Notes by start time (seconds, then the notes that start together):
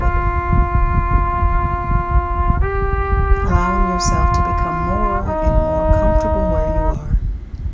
0.00 F4
2.61 G4
3.49 F4
5.26 D#4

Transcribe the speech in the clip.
rhythm. Allowing yourself to become more and more comfortable where you are,